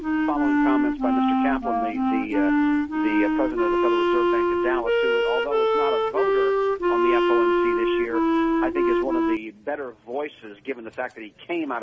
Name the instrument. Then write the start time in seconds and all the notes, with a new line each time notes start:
clarinet
0.00 D#4
0.32 D4
0.96 C4
1.60 A#3
1.92 C4
2.30 D4
2.88 D#4
3.54 F4
4.83 A#4
5.48 A4
6.13 G4
6.79 F4
8.09 E4
8.72 F4
9.06 E4